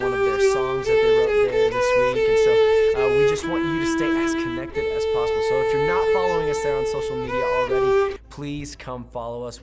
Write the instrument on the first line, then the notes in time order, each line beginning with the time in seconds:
violin
0.00 G4
0.85 A4
1.27 G#4
1.51 A4
1.71 B4
2.14 A4
2.95 G#4
3.42 E4
4.74 A4
7.27 B4
7.69 G4